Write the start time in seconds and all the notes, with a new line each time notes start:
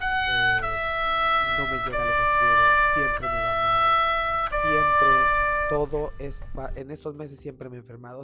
0.00 F#5
0.62 E5
1.92 D5
3.22 E5
4.51 D5